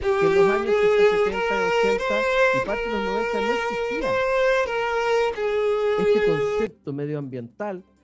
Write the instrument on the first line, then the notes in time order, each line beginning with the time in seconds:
violin
0.02 G4
0.65 G#4
1.31 A#4
1.98 C5
2.68 A#4
4.01 C5
4.66 A#4
5.35 G#4